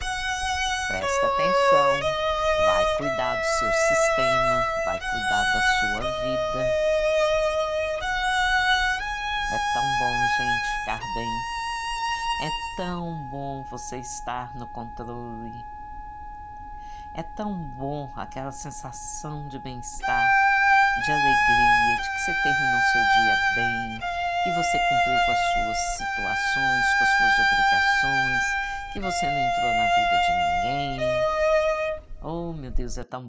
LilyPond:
\new Staff \with { instrumentName = "violin" } { \time 4/4 \tempo 4 = 60 fis''4 cis''4 dis''4 e''4~ | e''4 fis''4 dis''2 | fis''4 gis''2 ais''4~ | ais''4 gis''2.~ |
gis''1 | g''4 gis''4 g''2 | f''2 g''2~ | g''4 f''2 dis''4 | }